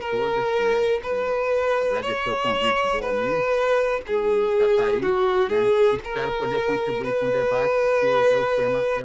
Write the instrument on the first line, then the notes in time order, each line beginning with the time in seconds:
violin
0.00 A#4
1.02 B4
2.02 C#5
3.01 B4
4.06 G#4
5.02 F#4
5.49 G#4
6.04 A#4
7.03 B4